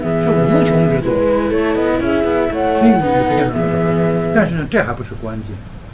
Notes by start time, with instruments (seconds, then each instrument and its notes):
0.00 cello E3, viola B3, horn G#4, flute E5
1.01 cello G#3, viola E4, flute B4, horn B4
1.47 cello A3, horn A4, flute C#5
1.75 cello B3, flute D#5
1.99 cello C#4, horn G#4, flute E5
2.24 cello B3
2.50 cello A3, horn C#5, flute F#5
2.99 cello B3, viola D#4, horn B4
3.27 horn A4
3.51 cello E3, viola B3, horn G#4, flute E5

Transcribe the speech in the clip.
是无穷之多。呃，所以你你不见得能找到，但是呢，这还不是关键，